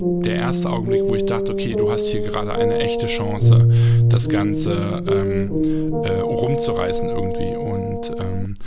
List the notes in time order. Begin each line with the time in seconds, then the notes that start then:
0.00 F3
0.85 G3
1.71 G#3
2.54 A#3
3.40 A#2
4.23 D#3
4.64 F3
5.05 G3
5.50 D#3
5.91 A#3